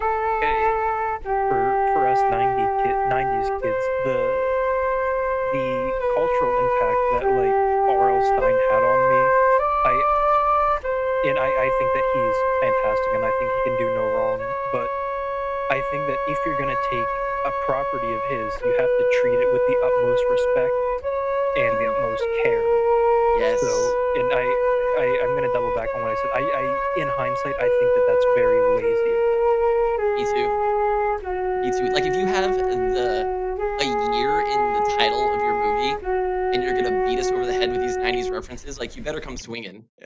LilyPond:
\new Staff \with { instrumentName = "flute" } { \time 4/4 \tempo 4 = 50 a'4 g'2 c''4~ | c''4 b'4 g'4 c''4 | d''4 c''2. | cis''2.~ cis''8 b'8~ |
b'4. cis''4 ais'4 b'8~ | b'4. cis''4. b'4 | ais'4 gis'4 fis'2 | gis'2 fis'2 | }